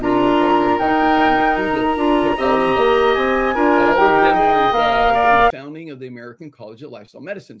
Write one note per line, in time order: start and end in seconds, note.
0.00 0.79 D4
0.00 0.80 F4
0.00 2.37 A#4
0.00 0.79 A#5
0.79 1.96 D#4
0.79 1.58 G5
1.58 3.14 A#5
1.96 2.36 D4
1.96 2.35 F4
2.37 2.77 C4
2.37 3.55 G4
2.37 3.54 D#5
2.77 3.16 A#3
3.14 3.55 C4
3.14 3.93 G#5
3.54 3.95 D4
3.54 3.94 F4
3.54 4.33 A#4
3.96 4.71 D#4
3.96 4.34 G4
3.96 4.73 G5
4.34 4.73 G#4
4.34 5.13 D#5
4.71 5.50 A#3
4.71 5.50 A#4
4.71 5.50 F5
5.14 5.50 D5